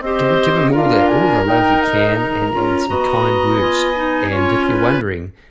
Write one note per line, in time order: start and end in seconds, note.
0.00 0.71 C4
0.00 0.71 G4
0.00 0.71 C5
0.00 0.72 D#5
0.71 1.45 D4
0.71 1.43 F4
0.71 2.85 A#4
0.71 1.07 F5
1.07 1.43 G#5
1.44 2.52 D#4
1.44 2.53 D#4
1.44 1.82 G5
1.82 2.15 D#5
2.15 3.58 A#5
2.52 2.89 C#4
2.52 2.87 F4
2.87 4.28 B3
2.87 3.58 F#4
2.87 4.30 D#5
3.58 3.94 F4
3.58 5.00 G#5
3.94 4.30 D#4
4.28 4.99 C#4
4.28 5.01 F4
4.28 4.66 C#5
4.67 5.01 B4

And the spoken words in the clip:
Give them, give them all the all the love you can and, and some kind words. And if you're wondering